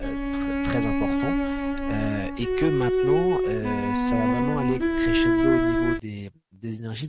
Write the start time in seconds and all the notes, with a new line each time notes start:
0.00 C#4
2.42 F#4
3.61 B3
4.80 E4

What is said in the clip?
très importants et que maintenant ça va vraiment aller crescendo au niveau des, des énergies.